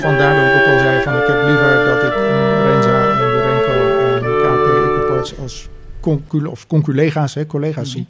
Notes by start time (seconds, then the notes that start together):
0.00 E4 G4 C#5 G5
1.06 D4 A4 D5 F5
2.10 G3 A#4 E5
3.18 A3 A4 C#5
3.70 G4
4.21 D3 F#4 A4 D5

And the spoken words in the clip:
vandaar dat ik ook al zei van ik heb liever dat ik een Renza en Jurenco en KP Ecoparts als concul of conculega's, hè, collega's mm -hmm.